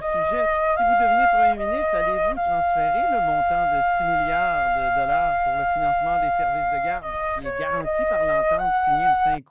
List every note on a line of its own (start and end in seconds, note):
0.00 0.76 D#5
0.76 1.54 F5
1.56 2.34 D#5
2.36 7.01 F5
7.01 7.40 D#5
7.43 7.82 C#5
7.83 8.58 D#5
8.58 9.36 F#5